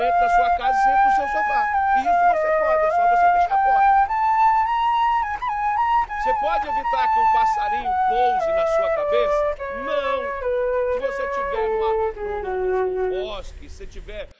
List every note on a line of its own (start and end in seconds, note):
0.00 0.58 F5
0.61 1.19 G5
1.19 1.73 G#5
1.73 2.02 G5
2.04 2.33 F5
2.33 2.90 D#5
2.90 3.48 F5
3.49 4.07 G5
4.08 4.65 A5
4.65 5.22 A#5
5.22 5.37 G#5
5.40 5.48 B5
5.48 5.76 G#5
5.76 6.05 A#5
6.08 6.22 G#5
6.22 6.35 A5
6.35 6.64 G#5
6.67 6.81 A5
6.83 6.97 A#5
6.97 7.53 A5
7.53 7.82 G#5
7.82 8.39 F#5
8.39 8.96 E5
8.96 9.54 D5
9.58 10.41 C#5
10.41 10.99 B4
11.00 11.54 C#5
11.54 12.12 A4
12.16 12.42 G#4
12.42 13.29 F#4